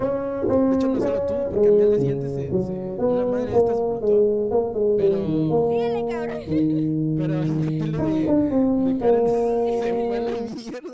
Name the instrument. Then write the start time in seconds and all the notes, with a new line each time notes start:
tuba
0.00 C#4
0.48 C4
1.00 C#4
1.54 G#3
1.97 C#3
2.51 F#3
2.98 B3
3.52 A#3
4.01 G#3
4.50 A#3
4.74 G#3
4.99 G3
5.24 D#3
5.49 A#3
6.46 D#3
7.98 D#4
8.27 D4
8.50 C4
9.00 A#3